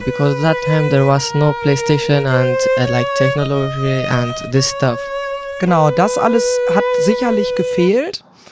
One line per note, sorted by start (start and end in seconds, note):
0.00 1.13 B4
1.14 2.27 A#4
2.28 2.83 C5
2.83 3.38 C#5
3.38 4.51 D#5
4.55 5.66 C#5
5.66 7.89 B4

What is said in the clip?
Because that time there was no PlayStation and uh, like technology and this stuff. Genau, das alles hat sicherlich gefehlt,